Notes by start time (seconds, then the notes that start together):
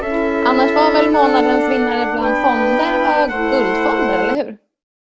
0.00 C#4 E4 A4 E5
1.12 D4 F#5
2.17 B3 B4 G5
3.28 A3 E4 C5 F#5